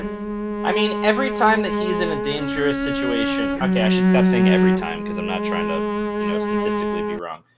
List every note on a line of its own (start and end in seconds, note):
0.00 2.37 G#3
2.37 3.57 C#4
3.59 4.78 F#3
4.78 7.18 G#3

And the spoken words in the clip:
I mean, every time that he's in a dangerous situation, okay, I should stop saying every time because I'm not trying to, you know, statistically be wrong.